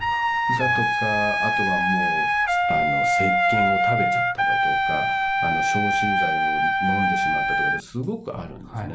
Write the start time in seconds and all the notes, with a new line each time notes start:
0.00 A#5
0.59 G#5
2.47 F5
4.37 G5